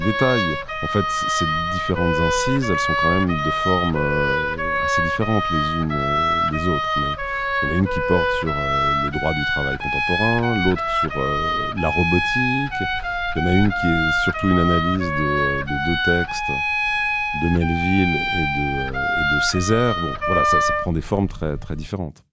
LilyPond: \new Staff \with { instrumentName = "oboe" } { \time 4/4 \tempo 4 = 92 cis''4 dis''2 b'4 | cis''4 dis''4 b'4 cis''4 | dis''4 e''4 dis''4 cis''4 | b'4 e''4 fis''4 gis''4 |
fis''8 e''8 dis''4 gis''4. fis''8 | f''8 fis''8 f''4 dis''4 cis''4 | fis''4 gis''2 g''4~ | g''4 f''4 dis''4 d''4 | }